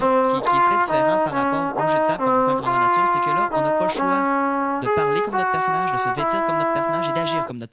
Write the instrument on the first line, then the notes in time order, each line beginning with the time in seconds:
trombone
0.00 C4
0.46 F4
0.88 D#4
1.31 C#4
1.79 D#4
2.18 C4
2.65 F4
3.51 D#4
3.97 C#4
4.84 G#4
5.32 F#4
6.17 E4